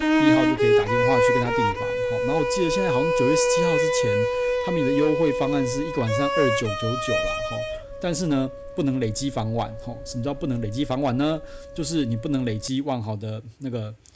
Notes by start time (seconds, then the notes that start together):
0.00 D#4
0.57 G#4
0.86 B4
1.46 A#4
1.75 B4
6.07 C#5
6.65 D#5
7.80 C#5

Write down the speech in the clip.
一号就可以打电话去跟他订房，好，然后我记得现在好像九月十七号之前，他们的优惠方案是一个晚上二九九九啦，哈，但是呢。不能累积房晚，吼，什么叫不能累积房晚呢？就是你不能累积万豪的那个